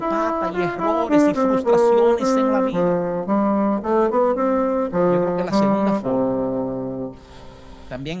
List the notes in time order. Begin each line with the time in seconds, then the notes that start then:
0.00 E4
0.53 F4
0.78 E4
1.08 D4
1.34 C4
1.64 A#3
2.18 C4
2.71 F3
3.26 G3
3.82 A3
4.10 B3
4.35 C4
4.92 F3
5.50 G3
6.01 C3